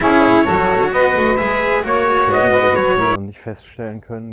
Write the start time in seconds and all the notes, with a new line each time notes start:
0.00 C#4 E4 G#4 C#5
0.43 F#4 A4
0.49 F#3
0.92 B3 B4 D#5
1.16 A3
1.37 G#3 G#4 E5
1.83 A#3 F#4 C#5
2.29 B3 D#5
2.50 B4
2.75 F#3 C#5
2.98 E4 A#4